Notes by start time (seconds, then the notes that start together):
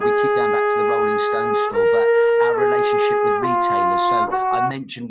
0.00 G#4
1.73 A#4
2.57 G#4
3.42 F4
4.30 F#4